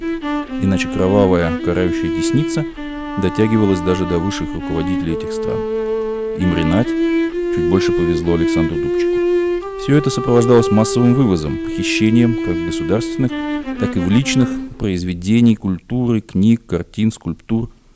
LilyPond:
\new Staff \with { instrumentName = "viola" } { \time 4/4 \tempo 4 = 131 e'8 d'8 c'2 b8 e'8~ | e'2 d'2~ | d'2 cis'4 a4~ | a2 d'4 e'4 |
f'2 e'4 f'4~ | f'4 g'2.~ | g'4 e'2.~ | e'4 d'8. c'16 b8 c'16 d'16 c'4 | }